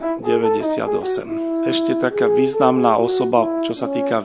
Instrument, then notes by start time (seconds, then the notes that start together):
horn
0.01 E4
0.23 G#4
0.42 A4
0.61 D#4
0.84 G#4
1.02 F#4
1.26 E4
2.10 G#4
2.52 A4
2.73 G#4
2.98 F#4
3.33 E4
3.76 C#4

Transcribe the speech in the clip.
1998 ešte taká významná osoba, čo sa týka